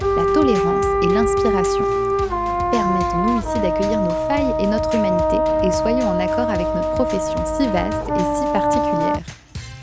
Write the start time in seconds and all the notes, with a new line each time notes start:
0.00 G4
2.30 F4
3.44 D#4
8.07 D4